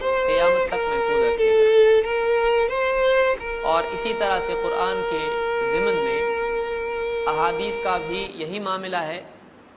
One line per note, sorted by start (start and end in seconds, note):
0.00 0.67 C5
0.70 1.37 A#4
1.37 2.03 A4
2.03 2.68 A#4
2.68 3.36 C5
3.39 8.28 A#4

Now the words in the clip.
क़यामत तक महफूज रखेगा। और इसी तरह से कुरान के ज़िमन में अहादीस का भी यही मामला है